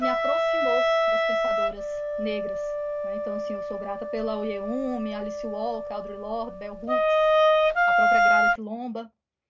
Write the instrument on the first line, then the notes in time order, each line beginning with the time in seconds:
clarinet
0.00 E5
1.71 D5
6.86 D#5
7.74 F5